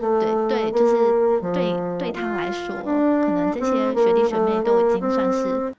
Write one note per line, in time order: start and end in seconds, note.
0.00 0.71 A3
0.72 1.41 A#3
1.41 2.12 F3
2.13 2.84 F4
2.84 3.56 D4
3.59 3.94 C4
3.94 4.29 A#3
4.29 4.63 A3
4.63 4.99 A#3
5.00 5.71 C4